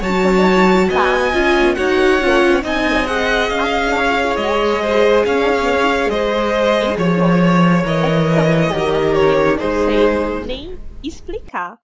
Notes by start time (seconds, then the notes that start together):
0.00 F#3 F#4 C#5 A5
0.89 B3 D#5 G#5
1.33 C#4 F4
1.74 D#4 F#4 C#5 F#5
2.20 C#4 F4
2.62 C4 D#4 D#5 G#5
3.06 G#4 F#5
3.49 C#4 F5
3.96 C#5
4.36 G#3 D#5
4.82 C5
5.25 C#4 C#5 F5
6.09 G#3 C5 D#5
6.97 F3 C#5
7.83 E3 A#4 D#5
8.71 D#3 G4 A#4
9.13 C#5
9.58 G#3 D#4 G#4 C5